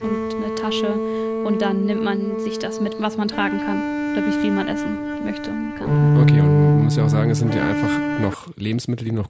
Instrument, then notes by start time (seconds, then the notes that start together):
double bass
0.00 A3
3.31 D4
5.86 D3
7.48 D4